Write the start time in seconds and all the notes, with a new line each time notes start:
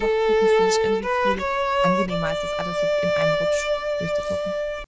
0.00 A4
1.02 B4
1.39 C#5
2.08 D5